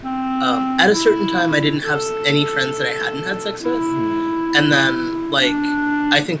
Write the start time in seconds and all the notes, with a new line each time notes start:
0.02 C4
0.90 E4
1.82 A4
3.61 E4
5.38 D4